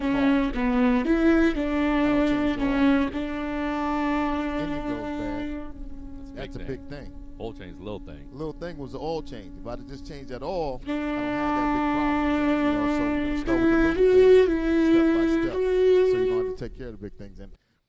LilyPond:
\new Staff \with { instrumentName = "viola" } { \time 4/4 \tempo 4 = 116 cis'4 b4 e'4 d'4~ | d'4 cis'4 d'2~ | d'2. cis'4~ | cis'1~ |
cis'1~ | cis'4 d'2.~ | d'2 e'4 fis'4 | e'2 fis'2 | }